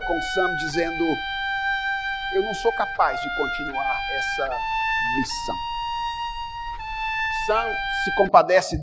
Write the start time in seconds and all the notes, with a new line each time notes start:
0.00 F#5
0.72 G5
2.99 F5
3.72 G5
4.50 A5
5.29 A#5
6.79 A5
7.54 G5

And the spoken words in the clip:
com Sam, dizendo: Eu não sou capaz de continuar essa missão. Sam se compadece